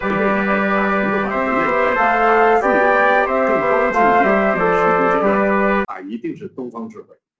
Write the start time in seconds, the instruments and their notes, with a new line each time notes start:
0.00 bassoon G3, trombone G4, trumpet B4, flute D5
1.30 bassoon C4, trumpet C5, flute E5
1.64 bassoon B3
1.95 bassoon A3, trombone A4, flute F5
2.60 bassoon B3, trombone G4, trumpet D5, flute G5
3.26 bassoon C4, trumpet C5, flute E5
3.59 bassoon B3
3.91 bassoon A3, trombone F4, flute F5
4.23 bassoon G3, trombone G4, flute E5
4.54 bassoon F3, trombone A4, flute D5
5.21 bassoon G3, trombone G4, trumpet B4